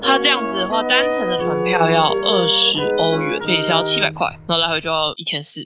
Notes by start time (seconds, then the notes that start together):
0.00 A#3 C#4 F#4 C#5
0.35 E4
0.69 B3 D#4 D#5
1.37 F3 G#4 C#5
2.05 G3 A#3 A#4
2.71 B3 D#4
2.77 G#3 B4
3.07 C#4 F4
3.39 D#3 D#4 G4 A#4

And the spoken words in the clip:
它这样子的话，单程的船票要二十欧元，所以是要七百块，然后来回就要一千四。